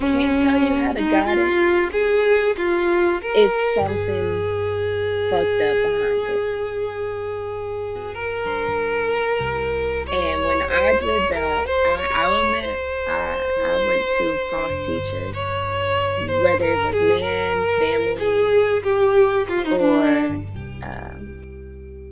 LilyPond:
\new Staff \with { instrumentName = "violin" } { \time 4/4 \tempo 4 = 94 cis'4. dis'8 f'4 gis'4 | f'4 ais'4 gis'2~ | gis'1~ | gis'8. ais'2. cis''16~ |
cis''8. c''8 cis''8 ais'8 c''8 cis''4 c''16~ | c''1 | cis''4. c''8 ais'8 gis'8 ais'4~ | ais'8 gis'4 g'4 f'16 dis'16 d'4 | }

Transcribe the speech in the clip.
can't tell you how to got it, it's something fucked up behind it. And when I did that, I, I admit I I went to false teachers, whether it was man, family, or um,